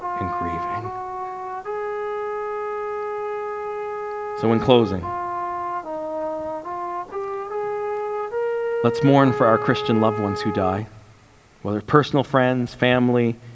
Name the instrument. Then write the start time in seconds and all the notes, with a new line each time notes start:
trombone
0.00 F4
0.82 F#4
1.64 G#4
5.02 F4
5.83 D#4
6.64 F4
7.11 G4
7.50 G#4
8.31 A#4
9.16 G#4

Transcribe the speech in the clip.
and grieving. So, in closing, let's mourn for our Christian loved ones who die whether personal friends, family,